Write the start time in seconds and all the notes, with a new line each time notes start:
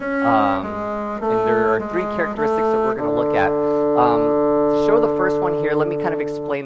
0.00 C#4
0.62 G#3
1.20 A3
1.78 G#3
2.36 A3
2.96 D3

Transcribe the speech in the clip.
Um, and there are three characteristics that we're going to look at. Um, to show the first one here, let me kind of explain